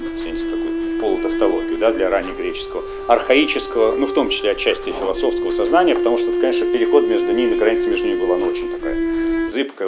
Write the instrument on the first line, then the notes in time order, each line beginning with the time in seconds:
viola
0.00 E4
2.22 G4
5.14 F4
8.81 E4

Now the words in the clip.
извините, такую полутавтологию, да, для раннегреческого, архаического, ну, в том числе отчасти философского сознания, потому что, конечно, переход между ними, граница между ними была ну, очень такая зыбкая.